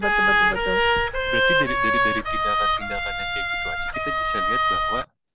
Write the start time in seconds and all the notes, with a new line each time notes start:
0.01 G#4
0.54 A#4
1.13 C5
1.65 C#5
2.24 D#5
2.80 F5
3.93 D#5